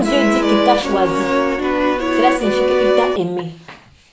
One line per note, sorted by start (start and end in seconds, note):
0.00 0.80 G#3
0.00 0.79 E4
0.00 0.84 B4
0.00 0.42 E5
0.42 0.81 D5
0.81 1.59 A#3
0.81 1.57 C#4
0.81 2.41 F#4
0.81 1.61 C#5
1.57 3.16 B3
1.57 1.97 D4
1.57 1.99 B4
1.99 2.39 E4
1.99 2.38 C#5
2.39 3.16 F#4
2.39 3.16 B4
2.39 3.16 D5